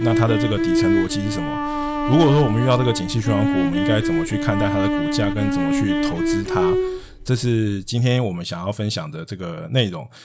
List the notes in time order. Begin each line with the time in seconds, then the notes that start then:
0.00 E4
0.27 D4
0.55 E4
1.08 D4
3.23 C#4
3.73 D4
4.01 E4
4.31 D4
5.36 C#4
5.87 D4
6.16 E4
6.46 F#4